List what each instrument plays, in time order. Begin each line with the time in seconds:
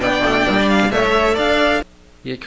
0.00 cello B3, viola D4, violin D5 G5
0.23 cello A3
0.48 cello G3
0.68 violin F5
0.91 cello A3, viola A4, violin C#5 E5
1.34 cello D4, violin D5 F5